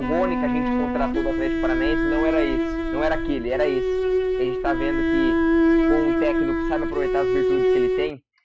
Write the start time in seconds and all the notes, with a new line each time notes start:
0.00 B3
1.14 E4
3.49 F#4
4.64 E4
6.92 F#4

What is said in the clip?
Rony que a gente contratou do Atlético Paranaense não era esse, não era aquele, era esse. E a gente está vendo que com um técnico que sabe aproveitar as virtudes que ele tem,